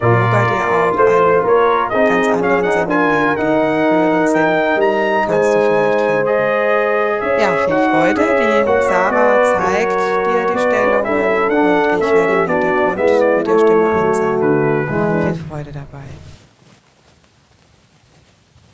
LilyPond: <<
  \new Staff \with { instrumentName = "trumpet" } { \time 4/4 \tempo 4 = 125 d''2 c''4 cis''4 | dis''4 f''8 fis''8 gis''4 fis''4~ | fis''4 g''4 ais''4 gis''4~ | gis''4 dis''2 e''4 |
fis''4 e''4 fis''8 e''8 d''4 | cis''2 d''4 e''4 | fis''4 e''4 d''4 e''8 d''8 | cis''2 b'2 | }
  \new Staff \with { instrumentName = "horn" } { \time 4/4 ais'2 c''4 ais'4 | gis'2 ais'2~ | ais'2. c''4~ | c''2. cis''4~ |
cis''8 c''8 cis''2 b'4 | ais'2 b'4 a'4~ | a'4. g'8 fis'4 e'4~ | e'4 fis'2 e'8 d'8 | }
  \new Staff \with { instrumentName = "trombone" } { \time 4/4 f'1 | dis'4 cis'8 dis'8 f'4 dis'4~ | dis'1~ | dis'4 gis'2. |
fis'4 gis'4 fis'2~ | fis'2. e'4 | d'4 cis'4 d'4 b4 | a2. gis4 | }
  \new Staff \with { instrumentName = "tuba" } { \time 4/4 ais,4 ais4 a4 ais4 | c'4 cis'4 d'4 dis'4~ | dis'2 g4 gis4~ | gis2. cis'4 |
dis'4 cis'4 ais4 b4 | fis2 b8 cis'8 d'16 cis'8. | d'4 a4 b4 gis4 | a4 fis4 d4 e4 | }
>>